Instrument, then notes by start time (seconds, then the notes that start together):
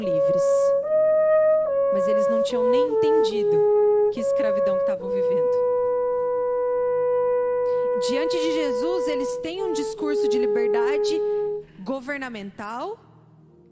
horn
0.00 C#5
0.83 D#5
1.65 C#5
2.50 B4
2.88 A4
3.30 G#4
4.15 C#5
5.00 B4
9.56 A4
9.96 G#4